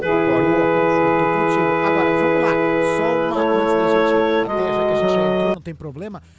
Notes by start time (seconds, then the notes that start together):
0.00 E3 E4 G#4 B4
3.34 A3 A4 C#5
4.46 G#3 F#4 D#5
5.00 F#3